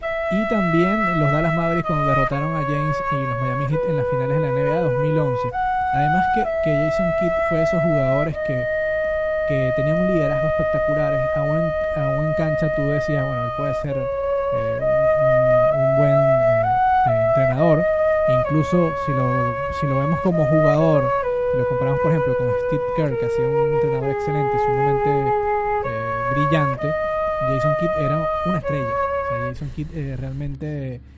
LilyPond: \new Staff \with { instrumentName = "flute" } { \time 4/4 \tempo 4 = 65 e''2 dis''8 cis''4. | b'2 fis''4 e''4~ | e''4 dis''2.~ | dis''2. cis''4 |
dis''4 e''4 fis''8 e''8 dis''4 | cis''2 dis''8 cis''8 b'4~ | b'4 ais'4 gis'2 | cis''4 dis''2 cis''4 | }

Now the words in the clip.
y también los Dallas Mavericks cuando derrotaron a James y los Miami Heat en las finales de la NBA 2011. Además que, que Jason Kidd fue de esos jugadores que, que tenían un liderazgo espectacular. Aún en, aún en cancha tú decías, bueno, él puede ser eh, un, un- un buen eh, eh, entrenador. Incluso si lo, si lo vemos como jugador y lo comparamos, por ejemplo, con Steve Kerr, que ha sido un entrenador excelente, sumamente eh, brillante, Jason Kidd era una estrella. O sea, Jason Kidd eh, realmente